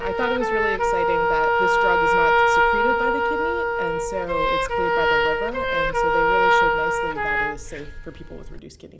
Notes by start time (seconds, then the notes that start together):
0.00 A#4
0.39 A4
0.78 A#4
4.27 C5
4.69 A#4
5.53 C5
5.93 A#4
7.15 G#4